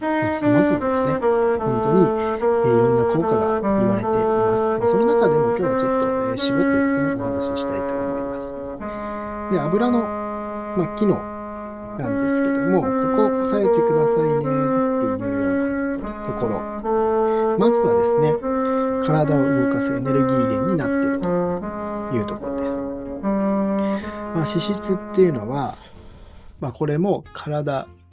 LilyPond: \new Staff \with { instrumentName = "bassoon" } { \time 4/4 \tempo 4 = 75 dis'8 d'8 c'8 ais8 a4 ais4 | a8 g8 a4 ais4 c'4 | cis'4 cis2 gis4~ | gis2. cis'4 |
c'4 ais4 c'4 cis'4 | gis4 a4 ais4 c'4 | cis'4 c'4 cis'8 f8 gis4 | cis4 g4 gis2 | }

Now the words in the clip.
まあ、様々ですね。本当に、えーいろんな効果が言われています。まあ、その中でも今日はちょっと、えー絞ってですね、お話ししたいと思います。で、油の、まあ、機能なんですけども、ここ押さえてくださいねっていうようなところ。まずはですね、体を動かすエネルギー源になっているというところです。まあ、脂質っていうのは、まあ、これも体、